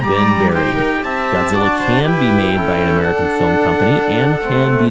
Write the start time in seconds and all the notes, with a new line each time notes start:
0.00 G3 G4 D5 A#5
0.52 D#4 C5 G5
0.74 A#4
1.03 C4 E5 A5
1.53 D4 F#4 D5
1.78 C5
2.02 E4 G4 B4 G5
2.54 C#4 E4 A4
3.02 D4 F#5
4.41 A3 C4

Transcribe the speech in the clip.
been buried. Godzilla can be made by an American film company and can be